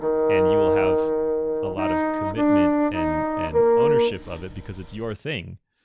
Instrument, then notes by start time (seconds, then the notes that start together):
bassoon
0.00 D#3
1.76 D#4
2.35 D4
2.92 D#4
3.52 A#3